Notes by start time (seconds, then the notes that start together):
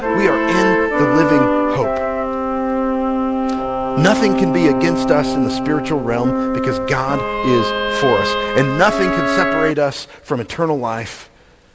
0.00 A3 E4 A4 C5
0.89 B3 D4 D5
1.34 G4
1.79 C4 E5
2.24 D#5
3.56 C3
6.21 C4
7.07 G#3 G#4 C5
8.83 C#4 C#5 E5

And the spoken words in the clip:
We are in the living hope. Nothing can be against us in the spiritual realm because God is for us. And nothing can separate us from eternal life.